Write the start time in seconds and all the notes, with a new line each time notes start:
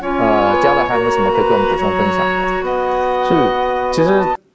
0.00 C#4 F4 C#5 G#5
0.44 B3
0.88 A#3 F#4 A#5
1.33 B4
1.77 F#3 C#5
2.61 B3 D#5 F#5
3.96 G#5
4.18 A5